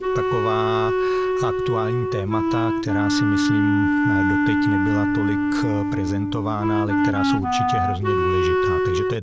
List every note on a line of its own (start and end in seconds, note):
0.01 2.27 F#4
2.27 2.84 E4
2.84 6.56 D4
6.59 6.86 E4
6.86 7.11 D4
7.11 7.39 C#4
7.40 7.97 B3
8.02 9.15 F#4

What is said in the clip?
taková aktuální témata, která si myslím doteď nebyla tolik eh, prezentována, ale která jsou určitě hrozně důležitá. Takže to je